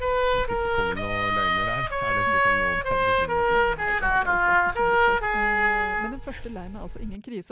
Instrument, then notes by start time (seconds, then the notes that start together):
oboe
0.00 B4
0.48 A#4
0.95 D#5
1.90 C#5
2.84 C5
3.28 A#4
3.78 G#4
4.01 F#4
4.25 F4
4.75 A#4
5.21 G#4